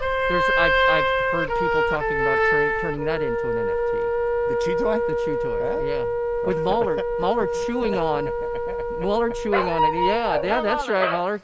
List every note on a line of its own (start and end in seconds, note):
0.00 1.48 C5
1.48 1.97 A#4
1.99 2.97 A4
2.97 10.82 A#4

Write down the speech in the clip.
there's I've I've heard people talking about tur- turning that into an NFT. The chew toy. The chew toy. Yeah. yeah. With Mahler, Mahler chewing on, Mahler chewing on it. Yeah, yeah, that's right, Mahler.